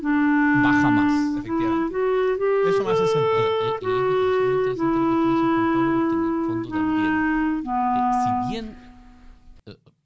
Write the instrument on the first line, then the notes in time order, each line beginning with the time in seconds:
clarinet
0.00 D4
1.44 E4
1.90 F#4
2.37 G4
2.84 A4
3.81 F#4
4.75 E4
6.68 D#4
7.62 B3